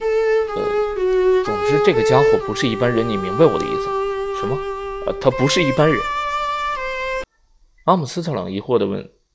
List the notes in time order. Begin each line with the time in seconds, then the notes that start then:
0.00 A4
0.48 G#4
0.96 F#4
1.44 G#4
1.92 A4
2.40 G4
5.31 C5
5.79 D5
6.75 C5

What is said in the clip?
：“呃，总之这个家伙不是一般人，你明白我的意思吗？”“什么？呃，他不是一般人。”阿姆斯特朗疑惑的问